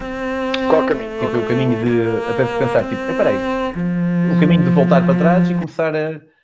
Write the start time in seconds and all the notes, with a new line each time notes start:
0.00 C4
0.92 A3
1.88 A#3
2.79 C4
3.74 F3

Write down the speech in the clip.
Qual caminho? Qual tipo, o caminho de a pensar, tipo, é peraí, o caminho de voltar para trás e começar a,